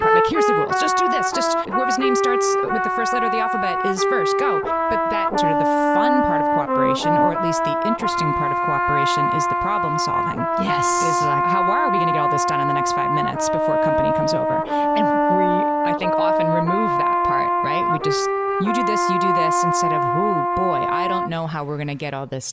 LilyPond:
\new Staff \with { instrumentName = "trombone" } { \time 4/4 \tempo 4 = 90 a'8 gis'8 fis'4 e'8 fis'8 g'4 | fis'2 g'4 e'4 | d'2 c'8 d'8 e'4 | f'2.~ f'8 e'8 |
f'1 | dis'2 d'2 | dis'4 f'2 g'4 | f'1 | }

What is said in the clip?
part. Like here's the rules. Just do this. Just whoever's name starts with the first letter of the alphabet is first. Go. But that sort of the fun part of cooperation or at least the interesting part of cooperation is the problem solving. Yes. is like how are we going to get all this done in the next five minutes before company comes over? And we i think often remove that part right we just you do this you do this instead of oh boy i don't know how we're going to get all this